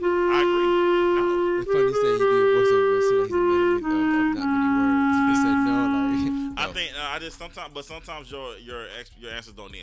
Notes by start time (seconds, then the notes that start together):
0.00 F4
1.66 G4
1.91 G#4
2.18 G4
3.29 F4
3.80 D#4
4.36 C#4